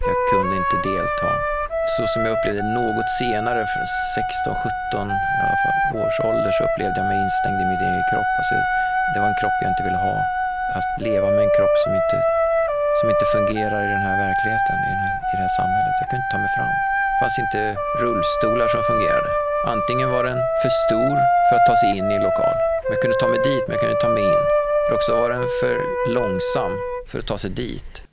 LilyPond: \new Staff \with { instrumentName = "flute" } { \time 4/4 \tempo 4 = 71 b'8 cis''8 d''4 e''4 fis''4~ | fis''2 g''4 e''4 | fis''1~ | fis''4 d''4 e''4 d''4 |
g''2 fis''4 g''4~ | g''4 d''2. | e''4 f''4 e''4 c''4 | d''2 b'2 | }